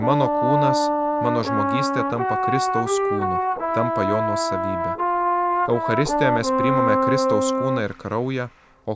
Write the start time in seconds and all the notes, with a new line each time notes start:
0.00 D4
1.44 C#4
2.18 F#4
2.85 G4
3.20 F#4
3.59 E4
4.98 F4
5.70 E4
6.07 D4
6.41 C4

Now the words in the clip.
mano kūnas mano žmogystė tampa Kristaus kūnu, tampa jo nuosavybė. Euharistijoje mes priimame Kristaus kūną ir kraują, o